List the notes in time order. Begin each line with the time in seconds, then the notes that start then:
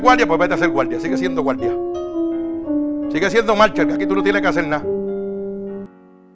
0.00 D4
0.53 E4
1.05 C4
1.61 F4
2.11 E4
2.65 D4
3.19 C#4
3.72 D4
4.82 G3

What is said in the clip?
guardia, pues vete a ser guardia. Sigue siendo guardia. Sigue siendo marcha, que aquí tú no tienes que hacer nada.